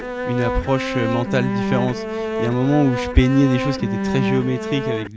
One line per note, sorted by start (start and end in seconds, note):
0.00 0.63 B3
0.64 1.25 C4
1.25 1.88 G3
1.90 2.51 A3
2.51 3.15 B3
3.16 3.79 C4
3.79 4.41 G3
4.41 5.04 A3